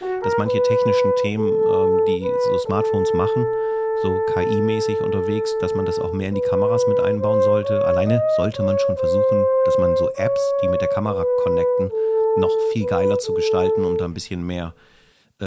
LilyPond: \new Staff \with { instrumentName = "horn" } { \time 4/4 \tempo 4 = 136 fis'8 ais'8 b'2 a'4~ | a'4 b'4 a'2~ | a'1~ | a'2~ a'16 b'4.~ b'16~ |
b'16 c''4 cis''4 dis''4 cis''8.~ | cis''16 c''2~ c''8. cis''4~ | cis''4 b'2 a'4~ | a'4 b'4 a'2 | }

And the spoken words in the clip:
dass manche technischen Themen, ähm, die so Smartphones machen, so KI-mäßig unterwegs, dass man das auch mehr in die Kameras mit einbauen sollte. Alleine sollte man schon versuchen, dass man so Apps, die mit der Kamera connecten, noch viel geiler zu gestalten, um da ein bisschen mehr äh,